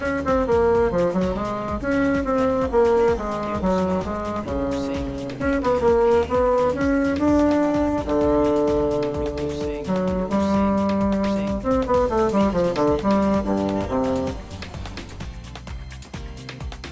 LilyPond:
\new Staff \with { instrumentName = "bassoon" } { \time 4/4 \tempo 4 = 134 cis'8 c'8 ais4 f8 fis8 gis4 | cis'4 c'4 ais4 gis4 | fis4 gis4 cis2 | cis'8 b8 ais4 b4 cis'4 |
d'2 d2~ | d2 fis4 g4~ | g2 c'8 b8 a8 g8 | f8 d8 g4 g,4 c4 | }